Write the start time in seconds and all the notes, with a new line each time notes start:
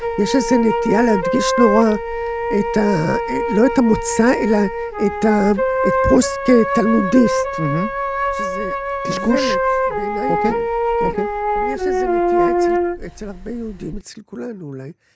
0.00 A#4
1.22 C5
1.84 A#4
4.91 G#4
5.56 C5
6.20 C#5
7.14 C5
7.44 C#5
9.28 C5
9.90 G#4
10.50 A#4
11.13 G#4
11.76 F#4
12.06 F4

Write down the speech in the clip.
יש איזו נטייה להדגיש נורא את ה... לא את המוצא, אלא את, ה, את פרוסט כתלמודיסט. Mm-hmm. שזה... קשקוש. בעיניי אוקיי. כן. כן. אוקיי. אבל יש איזו נטייה אצל, אצל הרבה יהודים, אצל כולנו אולי,